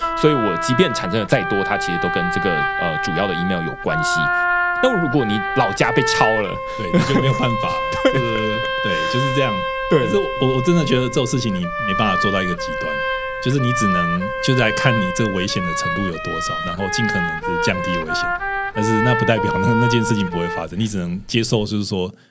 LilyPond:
\new Staff \with { instrumentName = "oboe" } { \time 4/4 \tempo 4 = 93 e'2 g'2~ | g'2 f'2 | g'4 a'4 c''2~ | c''1~ |
c''2 d''4. c''8~ | c''4 d''4 c''2 | cis''4 dis''4 gis'4 ais'8 c''8 | f'8 g'8 a'4 ais'4. a'8 | }